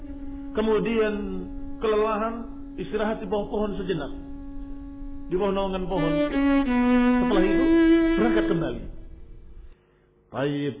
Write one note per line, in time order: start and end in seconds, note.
0.00 5.96 C#4
5.96 6.30 D4
6.31 6.65 C#4
6.65 7.33 B3
7.33 8.69 E4